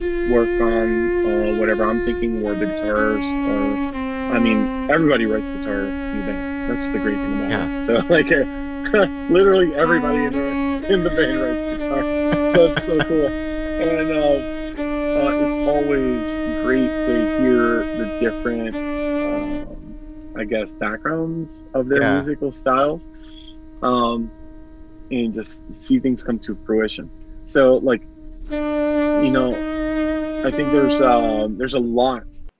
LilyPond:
\new Staff \with { instrumentName = "viola" } { \time 4/4 \tempo 4 = 61 f'2~ f'8 dis'8 cis'4 | c'4 cis'2.~ | cis'2 b8 cis'8 dis'4 | d'4 dis'2 d'4 |
dis'2. d'4 | dis'1~ | dis'1~ | dis'4 d'4 dis'4 d'4 | }